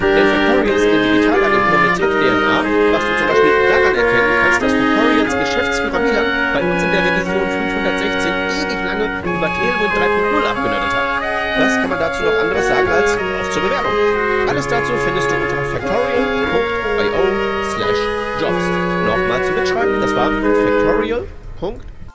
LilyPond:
<<
  \new Staff \with { instrumentName = "oboe" } { \time 4/4 \tempo 4 = 91 ais'4 c''4 d''4 dis''4 | c''2 cis''4 dis''4 | f''4 fis''4 gis''4 fis''4~ | fis''2 gis''4. dis''8 |
f''4 fis''4 f''4 fis''8 f''8 | dis''2 cis''2 | f''2 dis''2 | cis''2 dis''4 b'4 | }
  \new Staff \with { instrumentName = "trumpet" } { \time 4/4 g'4 gis'2 ais'4 | gis'4 c''4 ais'4 gis'4~ | gis'4 ais'4 b'4 ais'4~ | ais'2 cis''4 c''4 |
cis''4 dis''4 cis''2~ | cis''4 c''4 gis'2 | cis''2. b'4~ | b'2 ais'4 gis'4 | }
  \new Staff \with { instrumentName = "cello" } { \time 4/4 d'4 dis'4 f'4 dis'4~ | dis'8 f'8 fis'4 f'4 dis'4 | cis'1~ | cis'2 gis'2~ |
gis'2. fis'8 gis'8 | ais'4 gis'8 fis'8 f'2 | gis'4 ais'2 gis'4~ | gis'4 fis'4 dis'2 | }
  \new Staff \with { instrumentName = "tuba" } { \time 4/4 g4 gis4 g8 f8 g4 | gis4 a4 ais4 c'4 | cis'4 ais4 f4 fis4~ | fis2 f8 fis8 gis4 |
cis'4. c'8 cis'8 a8 ais8 gis8 | fis4 gis4 cis2 | cis'8 c'8 ais8 gis8 g4 gis4 | f4 fis4 g4 gis4 | }
>>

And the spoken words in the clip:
Denn Factorial ist eine Digitalagentur mit Tech-DNA, was du zum Beispiel daran erkennen kannst, dass Factorials Geschäftsführer Milan bei uns in der Revision 516 ewig lange über Tailwind 3.0 abgenördet hat. Was kann man dazu noch anderes sagen als auf zur Bewerbung? Alles dazu findest du unter factorial.io slash jobs. Nochmal zum Mitschreiben, das war factorial.io